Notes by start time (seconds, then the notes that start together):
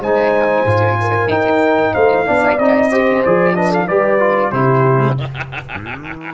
0.00 G#3 D#4 C5 G#5
0.65 G#2 F4
1.01 A#4
1.28 D#4 G5
1.93 A3 C5 F5
2.25 B3 D4 D5
2.58 C4 D#4 D#5
2.90 G4 C5
3.24 F3 G#4 D5
3.54 D4 B4 D#5
3.69 A4 F5
3.87 G3 G4 B4 D5
4.19 F4
4.51 C3 E4 G4 C5